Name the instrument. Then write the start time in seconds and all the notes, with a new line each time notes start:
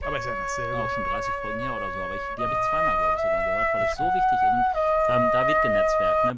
flute
0.01 C#5
2.37 D#5
3.16 E5
3.96 F#5
4.74 D#5